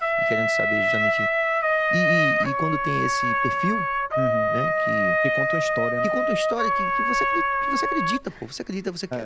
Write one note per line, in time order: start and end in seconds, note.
0.00 1.62 E5
1.62 2.44 D#5
2.45 4.09 C#5
4.11 6.57 D#5
6.57 8.22 C#5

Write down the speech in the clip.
e querendo saber justamente. E, e- e quando tem esse perfil, Uhum. né? Que, Que conta uma história, né? que conta uma história que, que, você, acredita, que você acredita, pô. Você acredita, você quer É.